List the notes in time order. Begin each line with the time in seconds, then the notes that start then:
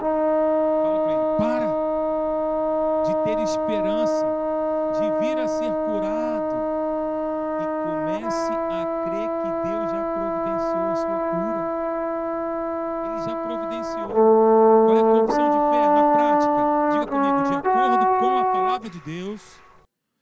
0.00 D#4
8.21 E4
14.11 A3
15.30 D4
17.06 C#4
17.64 F#4